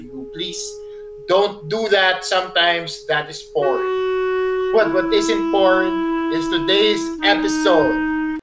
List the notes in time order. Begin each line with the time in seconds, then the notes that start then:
0.00 G#4
3.59 F#4
4.80 E4
7.18 D#4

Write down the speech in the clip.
you. Please don't do that. Sometimes that is porn. What what isn't porn is today's episode.